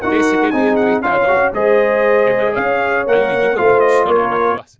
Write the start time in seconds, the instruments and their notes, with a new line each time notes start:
0.00 tuba D#4, trombone F#4, horn A#4, trumpet F#5
0.50 tuba C4, trombone D#4, horn G#4, trumpet G#5
0.76 trumpet F#5
1.01 tuba C#4, trombone F4, horn C#5, trumpet F5
1.27 trombone F#4
1.53 tuba G#3, trombone G#4, horn C5, trumpet D#5
2.53 tuba C#4, horn C#5, trumpet F5
3.06 tuba A#3, trombone A#4, trumpet F#5
3.57 tuba A3, trombone F4, horn C5, trumpet F5
3.79 trumpet D#5
4.06 tuba A#3, horn A#4, trumpet C#5